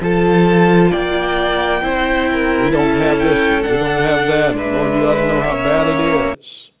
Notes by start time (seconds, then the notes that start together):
0.00 F3 F4 A4 A5
0.91 A#3 D5 G5
1.81 C4 E4 C5
2.32 A#4
2.71 C#4 A4 A5
3.18 G5
3.62 D4 F#5
4.53 G#3 B4 E5
5.44 A#3 C#4 C#5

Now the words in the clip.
we don't have this and we don't have that, and Lord, you ought to know how bad it is.